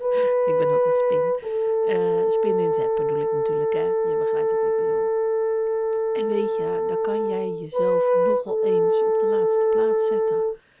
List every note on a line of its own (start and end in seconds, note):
0.00 1.41 B4
1.42 7.72 A4
7.72 8.43 B4
8.46 10.58 A4